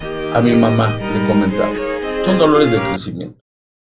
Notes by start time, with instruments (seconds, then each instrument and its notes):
0.00 cello D#3, viola A#3, violin G4 D#5
0.99 cello G3, viola D#4, violin A#4
1.49 cello G#3, violin G#4 C5
1.75 cello A#3, violin C#5
2.01 cello C4, violin D#5
2.24 viola F4
2.38 viola F#4
2.50 cello C#4, viola F4, violin F5
2.74 viola G4, violin A#4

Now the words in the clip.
A mi mamá le comentaba, son dolores de crecimiento.